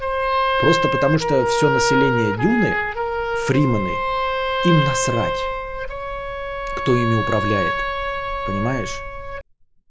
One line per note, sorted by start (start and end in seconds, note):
0.00 1.18 C5
1.19 2.37 A#4
2.37 2.95 G#4
2.95 3.52 A#4
3.52 5.87 C5
5.89 9.41 C#5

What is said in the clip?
Просто потому что все население Дюны, фриманы, им насрать, кто ими управляет. Понимаешь?